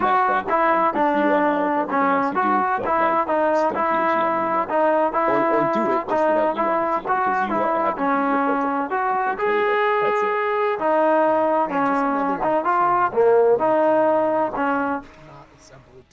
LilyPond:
\new Staff \with { instrumentName = "trombone" } { \time 4/4 \tempo 4 = 128 fis'4 e'4 d'2 | cis'4 fis'4 e'4 dis'4 | e'2 dis'4 e'4~ | e'4 dis'4 e'4 fis'4 |
e'4 cis'2 fis'4 | gis'2. dis'4~ | dis'4 cis'4. dis'8 f'4 | ais4 dis'2 cis'4 | }